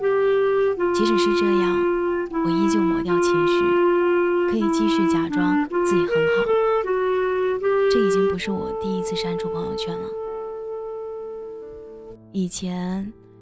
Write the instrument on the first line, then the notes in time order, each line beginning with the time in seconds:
clarinet
0.00 G4
0.76 F4
2.30 E4
3.05 F4
4.57 E4
5.28 D4
5.70 F4
6.08 A#4
6.46 A4
6.84 F#4
7.60 G4
8.36 A4